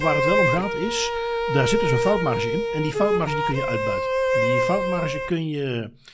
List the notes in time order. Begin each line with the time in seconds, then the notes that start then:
0.00 C5
0.61 A#4
2.93 G#4
3.25 A#4
3.54 C5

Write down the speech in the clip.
Waar het wel om gaat is, daar zit dus een foutmarge in. En die foutmarge die kun je uitbuiten. Die foutmarge kun je